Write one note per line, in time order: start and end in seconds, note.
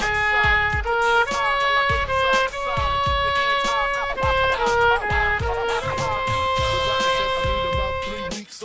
0.00 0.83 G#4
0.84 1.25 A#4
1.25 2.07 C#5
2.07 2.49 C5
2.52 4.16 C#5
4.16 4.57 C5
4.58 4.99 A#4
5.00 5.41 G#4
5.41 5.81 A#4
5.81 8.31 C5